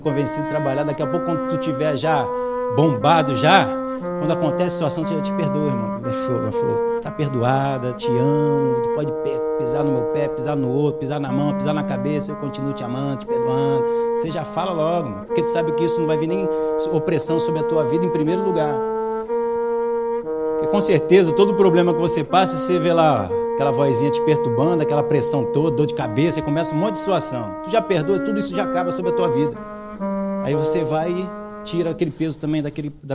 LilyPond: \new Staff \with { instrumentName = "bassoon" } { \time 4/4 \tempo 4 = 60 dis'4 c'4 b4 c'4 | f4 g4 c'8 ais8 gis4 | ais4 dis2~ dis16 g8.~ | g16 gis4 ais4 gis4 ais8.~ |
ais16 dis4 ais4 a4 ais8.~ | ais16 dis4 ais4 c'4 ais8.~ | ais2 dis'2 | cis'8 c'8 ais8 gis8 g8 dis8 gis4 | }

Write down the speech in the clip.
convencido a trabalhar. Daqui a pouco, quando tu tiver já bombado já, quando acontece a situação, você te perdoa, irmão. Ela falou, está perdoada, te amo, tu pode pisar no meu pé, pisar no outro, pisar na mão, pisar na cabeça, eu continuo te amando, te perdoando. Você já fala logo, irmão, porque tu sabe que isso não vai vir nem opressão sobre a tua vida em primeiro lugar. Porque com certeza, todo problema que você passa, você vê lá aquela vozinha te perturbando, aquela pressão toda, dor de cabeça, começa um monte de situação. Tu já perdoa, tudo isso já acaba sobre a tua vida. Aí você vai e tira aquele peso também daquele, da